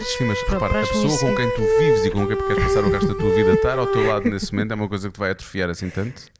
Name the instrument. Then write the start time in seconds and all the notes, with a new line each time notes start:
viola
0.00 B4
0.55 C5
1.08 B4
1.58 A4
2.17 G4
3.18 A4
3.71 G4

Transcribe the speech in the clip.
Sim, mas para- repara, para a pessoa com quem tu vives e com quem queres passar o resto da tua vida estar ao teu lado nesse momento é uma coisa que te vai atrofiar assim tanto.